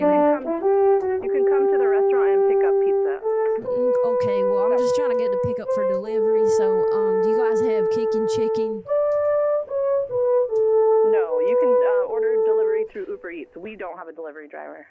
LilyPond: \new Staff \with { instrumentName = "horn" } { \time 4/4 \tempo 4 = 149 d'4 e'8 g'4 fis'8 g'4~ | g'1 | a'4 b'2.~ | b'2 c''4 a'4~ |
a'1~ | a'2 d''2 | cis''4 b'4 a'2 | b'2 a'2 | }